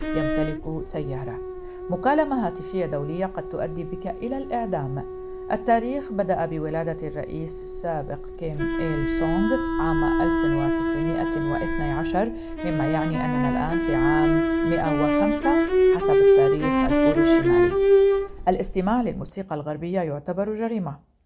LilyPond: \new Staff \with { instrumentName = "viola" } { \time 4/4 \tempo 4 = 105 dis'4 fis'2.~ | fis'1~ | fis'1~ | fis'2. e'4~ |
e'1~ | e'2 dis'4 b4 | e'2 d'4 e'8 fis'8 | g'4 c'8 d'8 e'8 f'8 g'4 | }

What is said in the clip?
يمتلك سيارة. مكالمة هاتفية دولية قد تؤدي بك إلى الإعدام. التاريخ بدأ بولادة الرئيس السابق كيم إيل سونغ عام 1912 مما يعني أننا الآن في عام 105 حسب التاريخ الكوري الشمالي. الاستماع للموسيقى الغربية يعتبر جريمة.